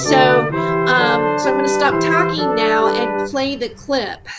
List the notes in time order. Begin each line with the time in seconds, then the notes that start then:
0.00 D3 A3 F#4 D5
0.49 E3 E4 G4 C5
0.96 F#3 D4 A4
1.42 G3 G4 B4
1.89 E3 E4 C5
2.36 F#3 D4 A4
2.78 G3
2.85 B4
3.08 G4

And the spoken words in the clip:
so um, so i'm going to stop talking now and play the clip